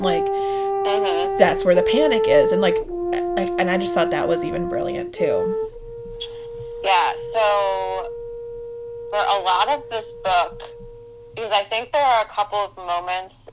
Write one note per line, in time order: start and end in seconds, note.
0.00 1.71 G4
1.72 2.87 A4
2.87 5.15 F4
5.15 5.71 A4
5.71 11.42 A#4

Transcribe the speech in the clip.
Like Mhm. that's where the panic is and like I, and I just thought that was even brilliant too. Yeah, so for a lot of this book, because I think there are a couple of moments